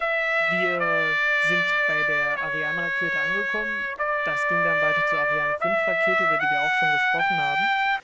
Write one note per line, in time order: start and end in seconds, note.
0.00 0.79 E5
0.79 2.36 D5
2.36 3.96 C#5
3.98 5.58 D5
5.60 6.40 E5
6.40 7.19 F#5
7.19 7.99 G5